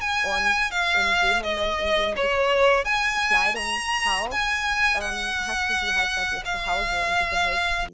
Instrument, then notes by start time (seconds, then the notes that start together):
violin
0.00 G#5
0.71 F5
1.43 D#5
2.16 C#5
2.84 G#5
3.55 A#5
4.31 G#5
5.00 F#5
6.45 F5